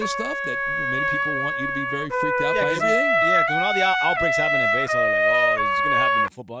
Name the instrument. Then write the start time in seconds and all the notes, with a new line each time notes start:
trumpet
0.00 C#5
2.10 B4
2.79 E5
3.47 F#5
4.16 E5
4.87 D#5
5.57 C#5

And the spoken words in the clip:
this stuff. That you know, many people want you to be very freaked out by everything. Yeah, because when all the out- outbreaks happen in baseball, they're like, "Oh, this is going to happen to football."